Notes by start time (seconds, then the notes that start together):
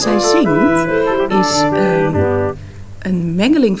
0.00 B3 F4 G#4 D5
0.22 A3 A4
0.41 G#3 E4 B4 E5
0.66 E3
0.86 A3 C5
1.05 G3 A4
1.18 G4
1.28 F#3 D4 A4 D5
1.51 D3
1.70 G3 G4 B4
2.12 G2 B3 D4 G4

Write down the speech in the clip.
zij zingt is ehm, een mengeling